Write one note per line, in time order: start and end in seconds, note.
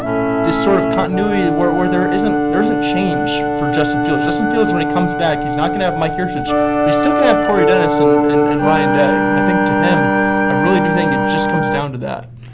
0.00 1.07 A2
0.00 1.09 C#4
0.00 6.46 A4
0.00 1.07 E5
1.07 6.43 D3
1.07 6.45 D4
1.07 8.57 F#5
6.45 7.50 D4
6.45 7.52 A4
6.45 7.53 D5
7.50 8.57 D3
7.50 11.80 D4
7.50 8.59 A4
8.57 11.81 G3
8.57 11.80 A#4
8.57 11.79 G5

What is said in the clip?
this sort of continuity where, where there isn't there isn't change for Justin Fields. Justin Fields when he comes back, he's not going to have Mike Yurcich, but he's still going to have Corey Dennis and, and, and Ryan Day. And I think to him, I really do think it just comes down to that.